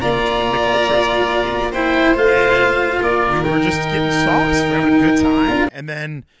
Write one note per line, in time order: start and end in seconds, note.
0.00 2.16 A#3
0.00 1.72 F4
0.00 1.71 D5
0.00 1.71 A#5
1.71 2.15 E4
1.71 2.99 C5
1.71 2.16 G5
2.15 3.01 A3
2.15 3.43 F4
2.15 3.02 F5
3.01 3.44 A#3
3.01 5.69 A#4
3.01 3.43 D5
3.43 4.82 D#3
3.43 5.46 D#4
3.43 5.23 G5
4.82 5.46 D#4
5.23 5.66 A#5
5.46 5.69 D4
5.46 5.68 F4